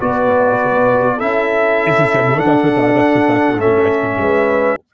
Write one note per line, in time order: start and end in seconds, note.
0.00 1.21 B3
0.00 1.18 F#4
0.00 1.16 B4
0.00 1.19 D5
1.16 2.40 C#4
1.16 2.37 E4
1.16 4.16 A4
1.16 2.39 E5
2.37 3.57 D4
2.37 3.56 D4
2.37 3.59 F#5
3.56 4.17 A3
3.56 4.76 C#4
3.56 4.76 E5
4.17 4.76 G#3
4.17 4.76 B4